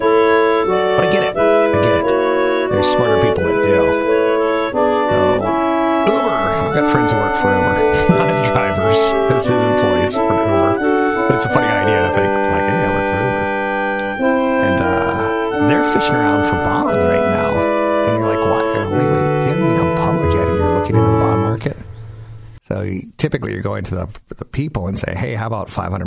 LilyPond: <<
  \new Staff \with { instrumentName = "clarinet" } { \time 4/4 \tempo 4 = 89 cis''4 d''4 e''8 d''8 cis''4 | d''4 b'4 cis''4 d''4 | e''2 fis''2 | e''2 d''4 e''4 |
fis''2 g''2~ | g''2. fis''4~ | fis''4 e''4 d''4 cis''4 | b'2. a'4 | }
  \new Staff \with { instrumentName = "clarinet" } { \time 4/4 a'2 b'4 fis'4~ | fis'4 b'4. a'8 gis'8 fis'8 | e'4 a'2 b'4~ | b'4 a'8 g'8 fis'4 e'4 |
a'4 d''8 c''8 b'2~ | b'4 c''4 ais'8 a'4.~ | a'4 b'2 a'4~ | a'2 gis'4 e'4 | }
  \new Staff \with { instrumentName = "saxophone" } { \time 4/4 e'4 fis'4 e'2 | d'8 cis'8 e'2 d'4 | cis'2 d'2~ | d'4 cis'4 d'4 a'8 g'8 |
fis'8 e'8 d'2.~ | d'4 e'2 d'4~ | d'4 b4 e'2 | fis'4 e'4. d'8 cis'4 | }
  \new Staff \with { instrumentName = "tuba" } { \time 4/4 a4 fis4 gis4 ais4 | b8 a8 gis4 a4 b4 | cis'4 a4 d'8 cis'8 b8 a8 | g4 a4 b4 cis'4 |
d'8 cis'8 b8 a8 g2~ | g4 c'4 cis'4 d'4~ | d'4 gis2 a4 | d4 e4 e,4 a,4 | }
>>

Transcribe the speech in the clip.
But I get it. I get it. There's smarter people that do. So, Uber. I've got friends who work for Uber, not as drivers, as his employees for Uber. But it's a funny idea to think, like, hey, I work for Uber. And uh, they're fishing around for bonds right now. And you're like, why? Wait, wait, you haven't even come public yet, and you're looking into the bond market. So typically, you're going to the the people and say, "Hey, how about 500?